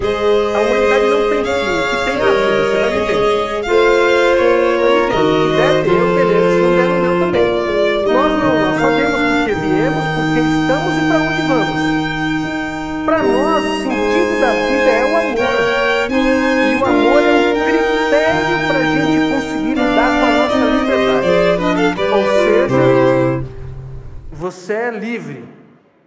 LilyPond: <<
  \new Staff \with { instrumentName = "violin" } { \time 4/4 \tempo 4 = 82 dis''2 f''4 dis''4~ | dis''4 f''4 cis''4 dis''4 | c''2 d''4 dis''4 | f''4 g''2.~ |
g''2 ais''4 gis''4~ | gis''4 g''4 gis''4 f''4 | g''2. f''4 | dis''4 d''8 dis''16 f''16 d''4 c''4 | }
  \new Staff \with { instrumentName = "violin" } { \time 4/4 c''2 cis''2~ | cis''4 c''4. ais'4 c''8 | a'2 ais'2~ | ais'1~ |
ais'2. c''4~ | c''4 cis''4 c''4 ais'4~ | ais'2. d''4~ | d''8 c''4 b'16 a'16 b'4 g'4 | }
  \new Staff \with { instrumentName = "clarinet" } { \time 4/4 gis'2. ais'4 | gis'4 f'2 fis'4 | f'2. dis'4~ | dis'8 d'8 dis'2.~ |
dis'1~ | dis'4 ais'4 dis'4 f'4 | dis'2. d'4 | dis'8 g'8 gis'8 d'8 g'8 f'8 e'4 | }
  \new Staff \with { instrumentName = "tuba" } { \time 4/4 gis2 cis'4 g4 | gis4 a4 ais4 dis4 | f2 ais8 gis8 g8 dis8 | ais4 dis2.~ |
dis4 dis'4 g4 gis4~ | gis4 ais4 c'4 d'4 | dis'4 dis4 dis'4 b4 | c'4 f4 g4 c4 | }
>>